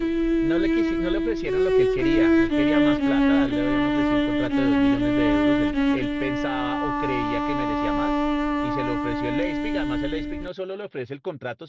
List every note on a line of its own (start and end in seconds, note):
0.00 1.46 E4
1.46 1.96 F#4
2.00 2.50 E4
2.50 2.99 D4
2.99 3.49 C#4
3.50 4.50 D4
4.50 4.98 C#4
4.98 5.73 D4
5.73 5.98 C#4
5.99 10.48 D4